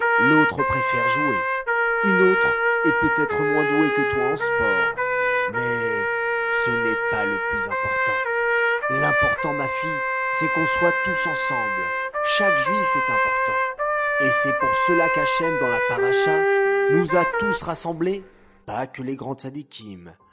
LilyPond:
\new Staff \with { instrumentName = "trumpet" } { \time 4/4 \tempo 4 = 109 ais'4 c''2 ais'4~ | ais'2 gis'2 | ais'4 b'4 ais'2~ | ais'2 c''4 ais'4 |
d''4 c''2.~ | c''2 d''4 c''4~ | c''4 d''4. c''4. | b'4 g'2 c''8 ais'8 | }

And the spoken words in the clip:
l'autre préfère jouer. Une autre est peut-être moins douée que toi en sport. Mais ce n'est pas le plus important. L'important, ma fille, c'est qu'on soit tous ensemble. Chaque juif est important. Et c'est pour cela qu'Hachem, dans la paracha, nous a tous rassemblés, pas que les grands tzadikim